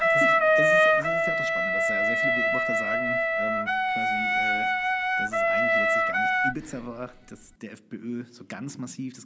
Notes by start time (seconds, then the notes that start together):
0.00 E5
0.40 D#5
1.03 E5
3.65 F#5
5.31 E5
6.13 F#5